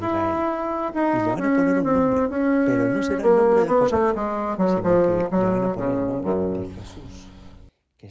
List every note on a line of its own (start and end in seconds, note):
0.00 0.92 E4
0.94 1.37 D#4
1.37 1.83 C#4
1.83 2.29 C4
2.29 3.22 C#4
3.22 3.67 A#3
3.67 3.90 B3
3.90 4.13 A3
4.15 4.57 G#3
4.57 4.80 F#3
4.83 5.29 F3
5.30 5.76 F#3
5.76 6.22 C#3
6.22 6.69 F#2